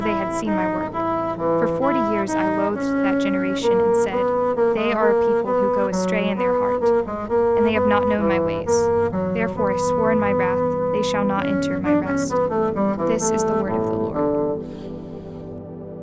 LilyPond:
\new Staff \with { instrumentName = "bassoon" } { \time 4/4 \tempo 4 = 132 e'4 dis'4 e'4 e4 | e'4 dis'4 cis'2 | ais4 b4 ais8 gis8 ais4 | b4 fis4 b4 ais8 gis8 |
ais4 b4 e4 ais4 | fis4 b2.~ | b4 cis'4 d'8 cis'8 b8 a8 | g8 e8 a4 a,4 d4 | }